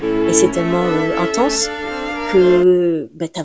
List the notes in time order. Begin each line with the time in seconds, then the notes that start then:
0.00 A2 C#4 E4 A4
0.53 A3 A4 E5
0.77 B3 D4
1.08 C#4 E4
1.33 A3 C#4
1.59 D4 F5
1.88 C4
2.11 A#3 A#4
2.38 A3 C5